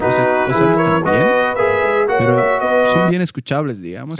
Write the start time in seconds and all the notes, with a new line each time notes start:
0.00 B3 D#4 F#4 B4
0.49 E3 E4 G#4
0.76 A#4 C#5
1.04 B3 F#4 B4 D#5
1.55 A#3 G#4 E5
1.82 G#3
2.07 A#3 F#4 C#5 F#5
2.36 E5
2.60 B3 B4 D#5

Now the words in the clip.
O sea, o sea no están bien, pero son bien escuchables, digamos.